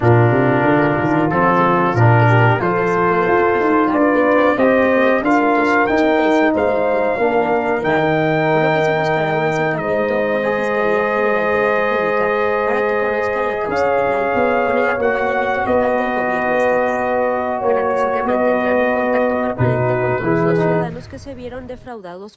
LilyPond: <<
  \new Staff \with { instrumentName = "trumpet" } { \time 4/4 \tempo 4 = 92 ais'2 a'4 ais'4 | c''2 d''4 dis''4 | f''4 g''4 f''2 | g''2. dis''4~ |
dis''1~ | dis''4 f''2 fis''4 | dis''2. cis''4 | dis''2 b'2 | }
  \new Staff \with { instrumentName = "horn" } { \time 4/4 f'2.~ f'8 g'8 | a'2 b'4 c''4 | ais'2 c''4 ais'4~ | ais'2. c''4~ |
c''1~ | c''4 cis''2. | b'2. cis''4 | b'2 fis'4 gis'4 | }
  \new Staff \with { instrumentName = "trombone" } { \time 4/4 d'2 c'4 d'4 | f'2. g'4 | f'4 dis'2 d'4 | dis'1 |
gis'1~ | gis'2. fis'4~ | fis'1~ | fis'2 dis'4 e'8 dis'8 | }
  \new Staff \with { instrumentName = "tuba" } { \time 4/4 ais,8 c8 d8 dis8 f4 ais,4 | f4 f'8 dis'8 d'4 c'4 | d'4 dis'4 gis4 ais4 | dis2. gis4~ |
gis1~ | gis4 cis'4 b4 ais4 | b2. ais4 | b2 b,4 e4 | }
>>